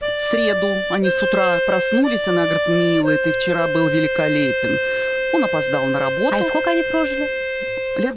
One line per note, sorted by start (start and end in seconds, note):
0.01 1.02 D5
1.02 2.03 C5
2.03 3.04 D5
3.04 8.12 C5